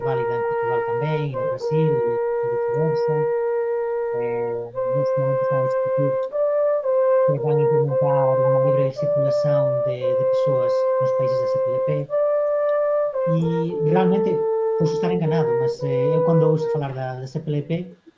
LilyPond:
\new Staff \with { instrumentName = "horn" } { \time 4/4 \tempo 4 = 114 ais'2~ ais'8 c''8 ais'4~ | ais'1~ | ais'4 c''2. | d''4 c''4 ais'4 c''4~ |
c''4 d''2 c''4~ | c''2. d''4~ | d''4 c''8 ais'8 a'2~ | a'4 ais'4 b'4. ais'8 | }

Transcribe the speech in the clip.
válida en Portugal tamén, e no Brasil, e viceversa. Eh, neste momento están a discutir van a implementar unha libre circulación de, de persoas nos países da CPLP. E realmente, posso estar enganado, mas eh, eu cando ouso falar da, da CPLP,